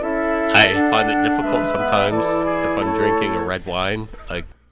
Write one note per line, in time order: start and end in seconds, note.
0.00 0.70 C#4
0.00 0.69 E4
0.00 1.39 A4
0.00 0.71 E5
0.71 1.40 D4
0.71 1.74 D4
0.71 1.41 F#5
1.41 2.10 G#3
1.41 2.10 B4
1.41 2.10 E5
1.74 2.09 B3
2.10 2.79 E3
2.10 3.51 E4
2.10 2.45 A4
2.10 2.79 D5
2.45 2.79 G#4
2.79 3.48 A3
2.79 3.48 A4
2.79 3.52 C#5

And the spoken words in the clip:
I find it difficult sometimes if I'm drinking a red wine. I